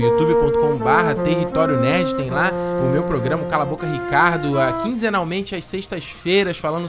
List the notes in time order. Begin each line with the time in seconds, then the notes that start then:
0.00 A#3
0.78 A3
1.15 F3
1.50 C4
2.28 F3
3.77 F4
4.51 E4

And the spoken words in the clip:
youtube.com/barra Território Nerd, tem lá o meu programa, Cala Boca Ricardo, quinzenalmente às sextas-feiras, falando